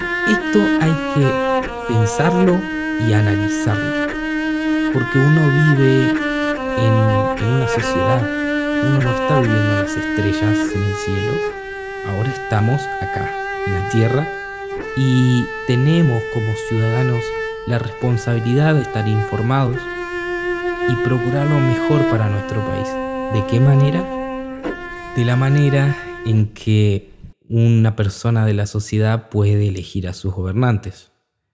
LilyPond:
\new Staff \with { instrumentName = "cello" } { \time 4/4 \tempo 4 = 73 f'8 dis'8 cis'8 c'8 ais4 dis'4~ | dis'8 d'8 dis'4 f'4 dis'8 d'8 | c'4 ais8 c'8 d'4 c'8 d'8 | dis'4 gis'4 g'2~ |
g'2 a'2~ | a'2 g'2 | f'2 e'4 c'4~ | c'2 f'2 | }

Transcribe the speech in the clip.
esto hay que pensarlo y analizarlo. Porque uno vive en, en una sociedad. Uno no está viviendo en las estrellas, en el cielo. Ahora estamos acá, en la tierra, y tenemos como ciudadanos la responsabilidad de estar informados y procurar lo mejor para nuestro país. ¿De qué manera? De la manera en que una persona de la sociedad puede elegir a sus gobernantes,